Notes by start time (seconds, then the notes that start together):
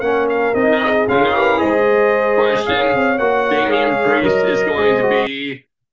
0.00 A#3 C#4 A#4 F#5
0.29 F5
0.54 C4 D#4 D#5
0.84 G#4
1.07 C#4 F4 F5
1.33 G4 A#4
1.58 G#3 G#4 C5 D#5
2.65 C#4 C#5 F5
2.93 C4
3.18 A#3 F#4 F#5
3.66 G#3 G#4 F5
4.21 F#3 A#4 D#5
4.76 G#3 G#4 C5
5.02 F#4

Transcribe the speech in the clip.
no no question, Damian Priest is going to be